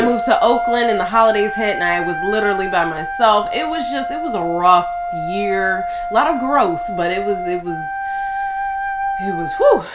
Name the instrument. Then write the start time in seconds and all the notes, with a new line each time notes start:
flute
0.00 F5
1.10 G5
3.27 F5
7.64 G5